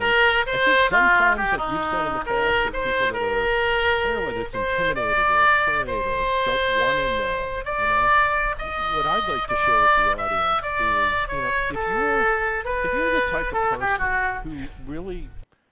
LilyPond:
\new Staff \with { instrumentName = "oboe" } { \time 4/4 \tempo 4 = 133 ais'4 c''4 f'4 g'8 dis'8~ | dis'4 ais'4 c''4 ais'4~ | ais'2 c''4 d''4~ | d''4 c''2.~ |
c''4 d''2 dis''4~ | dis''4 d''4. e''4 d''8~ | d''4 cis''4 a'2 | b'2 a'8 g'8 fis'4 | }